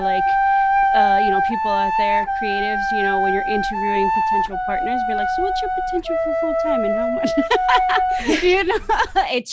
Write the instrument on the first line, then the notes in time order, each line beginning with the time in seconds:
flute
0.00 G5
1.50 A5
2.25 G5
3.72 A5
4.50 F#5
6.04 E5
7.48 F#5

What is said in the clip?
like uh, you know people out there creatives you know when you're interviewing potential partners be like so what's your potential for full time and how much? You know it's